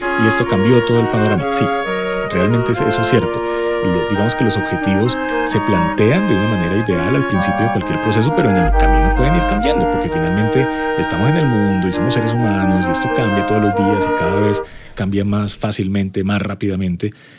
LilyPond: <<
  \new Staff \with { instrumentName = "flute" } { \time 4/4 \tempo 4 = 131 cis''2 fis''4 f''4 | dis''2 f''4 d''4~ | d''4 g''2 gis''4 | ais''4 gis''2. |
g''4 gis''4 f''4 g''4 | f''2 g''2~ | g''2 gis''4 g''4~ | g''4 f''4. dis''4. | }
  \new Staff \with { instrumentName = "oboe" } { \time 4/4 gis'4 ais'4. c''8 cis''4~ | cis''4 c''8 ais'8 c''4 ais'4~ | ais'2. c''4 | cis''4 c''2 cis''4~ |
cis''4 c''4 ais'8 gis'8 g'4 | c''4 ais'2.~ | ais'1 | c''2 ais'2 | }
  \new Staff \with { instrumentName = "clarinet" } { \time 4/4 f'2 fis'4 gis'4 | ais'4 gis'8 fis'8 f'2~ | f'4 dis'2.~ | dis'2. f'4 |
ais4 dis'4 d'4 dis'4~ | dis'4 d'4 dis'2~ | dis'2 f'4 dis'4~ | dis'2 d'4 g'4 | }
  \new Staff \with { instrumentName = "bassoon" } { \time 4/4 cis'4 ais4 dis'4 cis'4 | fis4 gis4 a4 ais4~ | ais4 dis4 dis'8 d'8 c'8 ais8 | gis8 g8 gis2 cis'4 |
g4 gis4 ais4 dis4 | gis4 ais4 dis2~ | dis2 d'4 dis'8 d'8 | c'8 ais8 gis4 ais4 dis4 | }
>>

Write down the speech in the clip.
y esto cambió todo el panorama. Sí, Realmente eso es cierto. digamos que los objetivos se plantean de una manera ideal al principio de cualquier proceso, pero en el camino pueden ir cambiando, porque finalmente estamos en el mundo y somos seres humanos y esto cambia todos los días y cada vez cambia más fácilmente, más rápidamente.